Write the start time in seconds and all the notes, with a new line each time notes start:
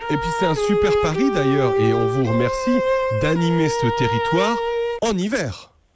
0.00 A#4
0.56 G#4
1.14 G4
2.25 C5
3.35 A#4